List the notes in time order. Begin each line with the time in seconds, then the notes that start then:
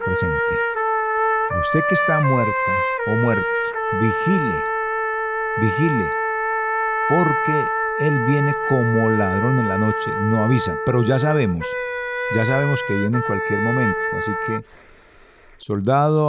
0.00 A#4
0.75 A4
1.50 D5
2.23 C5
2.98 A#4
3.74 A4
11.60 B4
13.13 A4